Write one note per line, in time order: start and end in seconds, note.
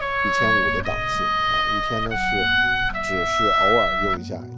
0.00 0.83 C#5
0.84 2.08 D#5
2.10 2.93 F#5
2.93 4.17 E5